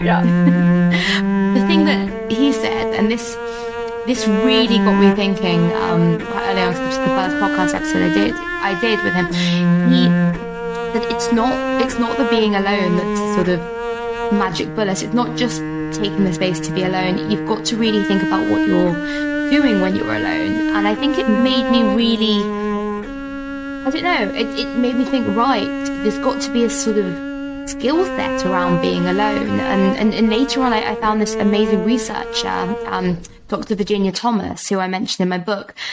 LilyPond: \new Staff \with { instrumentName = "cello" } { \time 4/4 \tempo 4 = 58 f4 g4 a4 ais4 | a8 g8 a4 ais8 c'8 d'8 dis'8 | f'4 f4 ais4 c'8 ais8 | gis4 ais4 dis2~ |
dis4~ dis16 dis'4 d'4 dis'8.~ | dis'16 c'4 gis4 cis'4.~ cis'16~ | cis'2. c'4 | cis'8 c'8 ais4 a4 ais4 | }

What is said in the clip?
Yeah. the thing that he said, and this this really got me thinking um, quite early on, because the first podcast episode I did I did with him. He said it's not it's not the being alone that's a sort of magic bullet. It's not just taking the space to be alone. You've got to really think about what you're doing when you're alone. And I think it mm-hmm. made me really I don't know, it, it made me think, right, there's got to be a sort of skill set around being alone. And, and, and later on, I, I, found this amazing researcher, um, Dr. Virginia Thomas, who I mentioned in my book,